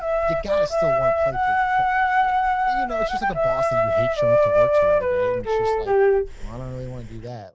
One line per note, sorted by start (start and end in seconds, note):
0.00 0.42 E5
0.46 0.67 D5
0.69 1.31 E5
1.31 2.88 F#5
2.88 3.08 E5
3.08 3.19 F#5
3.21 3.31 G5
3.34 4.16 E5
4.16 5.00 D5
5.00 5.42 B4
5.45 5.85 A4
5.85 6.27 G4